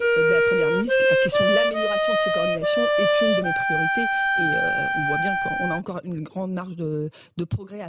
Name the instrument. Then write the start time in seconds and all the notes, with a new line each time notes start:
clarinet
0.00 A#4
0.87 C5
1.31 D5
1.72 D#5
2.61 D5
3.43 G5